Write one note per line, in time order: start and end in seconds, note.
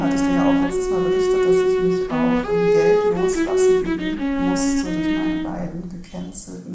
0.00 0.69 C#4
0.69 2.09 F#4
2.10 2.43 B3
2.43 3.13 G#4
3.16 3.33 F#4
3.35 3.47 E4
3.47 3.82 F#4
3.85 3.99 E4
3.99 4.16 D#4
4.18 4.85 C#4
4.85 5.54 D#4